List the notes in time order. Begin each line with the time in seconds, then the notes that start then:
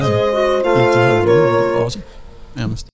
0.00 G#3 G#4 C5 D#5
0.32 F#4
0.62 A3 F4 F5
1.22 A#3 A#4 C#5